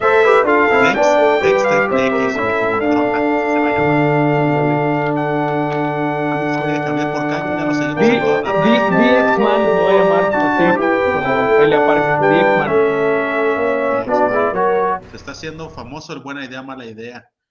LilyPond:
<<
  \new Staff \with { instrumentName = "trumpet" } { \time 4/4 \tempo 4 = 128 e''4 f''4 g''4. f''8 | e''2 f''2~ | f''2. fis''4~ | fis''1~ |
fis''4 g''4 ais''4 a''4 | ais''2 a''4 g''4~ | g''4 fis''4 g''4 e''4~ | e''2 d''4 cis''4 | }
  \new Staff \with { instrumentName = "horn" } { \time 4/4 c''8 b'8 a'4 d''4 b'4 | c''8 ais'8 a'2.~ | a'1~ | a'1~ |
a'4 ais'8 c''8 d''4 dis''4 | d''2~ d''8 c''8 b'4 | a'2 b'4 a'4~ | a'4 cis''4 fis'8 gis'8 ais'4 | }
  \new Staff \with { instrumentName = "trombone" } { \time 4/4 a'8 g'8 f'8 e'8 d'4 g'4~ | g'4 e'4 d'2~ | d'1~ | d'1~ |
d'2 g'2~ | g'2 fis'4 g'4 | e'4 d'2 cis'4~ | cis'2 d'8 e'8 fis'4 | }
  \new Staff \with { instrumentName = "tuba" } { \time 4/4 a4 d'8 c'8 b8 a8 g4 | c'4 cis'4 d'2 | d1~ | d1 |
d'4 ais8 a8 g4 c'4 | ais8 a8 g4 d'4 e'8 b8 | c'8 a8 d'8 d8 g4 a4~ | a4 ais4 b4 fis4 | }
>>